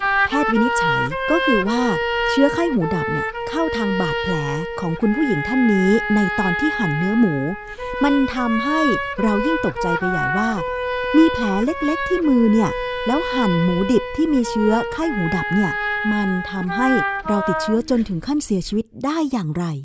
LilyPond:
\new Staff \with { instrumentName = "oboe" } { \time 4/4 \tempo 4 = 108 g'8 a'8 ais'4 c''4 ais'4~ | ais'4 a'4 ais'2~ | ais'4 gis'2.~ | gis'2 b'4 cis''4~ |
cis''8 b'4 ais'8 fis'4 b'4~ | b'4 cis''4 b'2~ | b'2 ais'4 gis'4~ | gis'2 g'4 dis'4 | }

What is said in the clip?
แพทย์วินิจฉัยก็คือว่าเชื้อไข้หูดับเนี่ยเข้าทางบาดแผลของคุณผู้หญิงท่านนี้ในตอนที่หั่นเนื้อหมูมันทำให้เรายิ่งตกใจไปใหญ่ว่ามีแผลเล็กๆที่มือเนี่ยแล้วหั่นหมูดิบที่มีเชื้อไข้หูดับเนี่ยมันทำให้เราติดเชื้อจนถึงขั้นเสียชีวิตได้อย่างไร